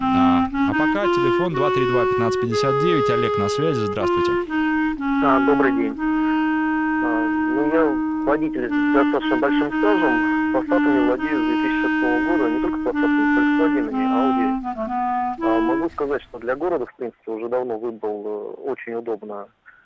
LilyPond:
\new Staff \with { instrumentName = "clarinet" } { \time 4/4 \tempo 4 = 121 c'4 cis'8 dis'8 f'4 fis'4~ | fis'4 gis'2. | f'4 dis'4 cis'2 | dis'1~ |
dis'4. d'4 dis'8 d'8 dis'8~ | dis'4. d'4 dis'4.~ | dis'2 d'2 | c'4. b16 a16 b4 e'4 | }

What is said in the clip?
А, а пока телефон 232-1559. Олег на связи. Здравствуйте. А, добрый день. А, ну, я водитель с достаточно большим стажем. Пассатами владею с 2006 года. Не только пассатами, Volkswagen, Audi. А, могу сказать, что для города, в принципе, уже давно выбрал э, очень удобно